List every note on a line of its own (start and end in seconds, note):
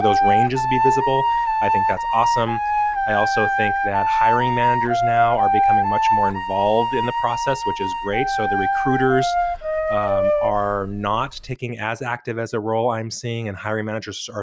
0.00 0.48 G5
0.54 1.00 A5
1.00 1.45 A#5
1.45 1.94 A5
1.96 2.44 A#5
2.46 2.94 G#5
2.94 3.91 G5
3.91 4.38 A5
4.38 4.86 A#5
4.88 5.36 F5
5.36 5.83 G5
5.83 6.31 A5
6.33 8.11 A#5
8.11 9.08 G5
9.08 9.57 F5
9.61 10.08 D#5
10.08 10.56 D5